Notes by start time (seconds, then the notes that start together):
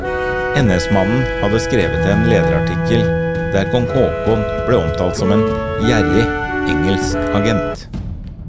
0.00 D#4 F#4 B4 F#5
0.64 E4 G#5
1.94 E3
3.87 G#3 E5
5.18 A3 A4 C#5
5.80 D4 F#5
6.48 F#4
7.09 G#3 B4 E5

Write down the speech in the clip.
NS-mannen hadde skrevet en lederartikkel der kong Haakon ble omtalt som en gjerrig engelsk agent.